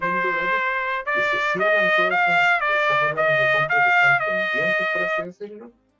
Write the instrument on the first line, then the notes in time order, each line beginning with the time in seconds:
trumpet
0.01 C5
1.05 D5
1.59 D#5
2.10 F5
2.60 D5
3.16 D#5
3.69 F5
4.19 D#5